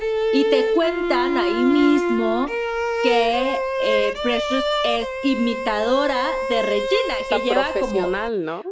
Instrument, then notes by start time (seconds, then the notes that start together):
violin
0.00 A4
0.81 F4
2.47 A#4
3.31 C5
4.15 D5
4.99 C5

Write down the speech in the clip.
Y te cuentan ahí mismo que eh, Precious es imitadora de Regina, O que lleva como profesional, ¿no?